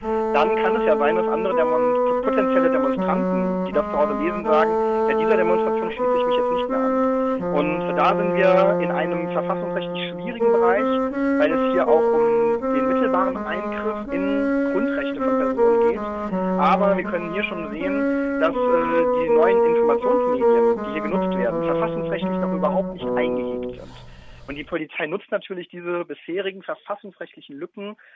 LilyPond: \new Staff \with { instrumentName = "bassoon" } { \time 4/4 \tempo 4 = 81 a2 b4 c'4 | fis4 gis4 a2 | b4 c'4 f2~ | f2 ais8 c'8 cis'8 c'8 |
ais4 c'4 gis4 cis'4~ | cis'8 c'8 ais8 gis8 fis4 gis4 | cis'4 b4 ais4 b8 ais8 | gis8 fis8 e4 fis4 b,4 | }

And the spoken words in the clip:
dann kann es ja sein, dass andere Demon potenzielle Demonstranten, die das zu Hause lesen, sagen, ja, dieser Demonstration schließe ich mich jetzt nicht mehr an. Und da sind wir in einem verfassungsrechtlich schwierigen Bereich, weil es hier auch um den mittelbaren Eingriff in Grundrechte von Personen geht. Aber wir können hier schon sehen, dass äh, die neuen Informationsmedien, die hier genutzt werden, verfassungsrechtlich noch überhaupt nicht eingehegt sind. Und die Polizei nutzt natürlich diese bisherigen verfassungsrechtlichen Lücken,